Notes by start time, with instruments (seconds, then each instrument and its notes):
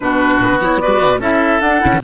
0.00 bassoon B2, clarinet D4, oboe F#4, flute B4
0.40 bassoon B3
0.61 clarinet E4, flute C#5
0.80 clarinet F#4, oboe B4, flute D5
1.19 bassoon C#4, clarinet E4, oboe A4, flute E5
1.60 bassoon D4, clarinet D4, flute F#5
1.79 bassoon C#4, clarinet E4